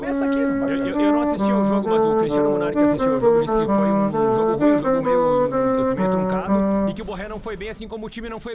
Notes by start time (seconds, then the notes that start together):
0.00 C#4
0.92 D4
1.37 G3
1.83 A3
2.26 D3
2.73 D4
2.97 C4
3.20 A#3
3.46 A3
3.66 G3
4.11 A3
4.58 D4
4.83 C4
5.02 B3
5.50 C4
5.97 F#3
6.46 G3